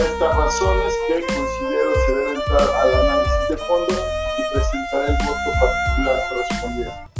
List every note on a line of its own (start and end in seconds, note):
0.00 1.18 A#4
1.22 2.35 C5
2.35 3.52 D5
3.58 4.72 D#5
4.72 7.06 F5